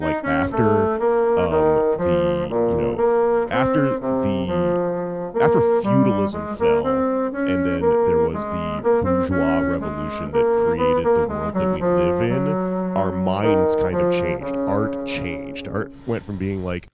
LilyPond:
\new Staff \with { instrumentName = "bassoon" } { \time 4/4 \tempo 4 = 121 dis'8 cis'8 a4 ais4 dis4 | f4 ais,4 ais4 c'4 | c4 f4.~ f16 ais4 g16~ | g8. gis8 ais8 c'4 cis'4 ais16~ |
ais8. gis4 ais8 c'8 cis'4 gis16~ | gis8. ais4 b8 ais8 gis8 fis8 f16~ | f8. fis2~ fis16 dis4 | f4 cis2. | }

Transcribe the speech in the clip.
like after um, the you know after the after feudalism fell and then there was the bourgeois revolution that created the world that we live in our minds kind of changed. Art changed. Art went from being like,